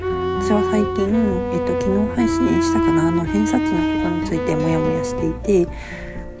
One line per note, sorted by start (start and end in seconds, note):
0.00 1.07 F#4
1.10 2.17 B3
2.17 3.24 E4
3.24 4.31 D#4
4.32 5.40 B3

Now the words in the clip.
私は最近、えっと、昨日配信したかなあの偏差値のことについてモヤモヤしていて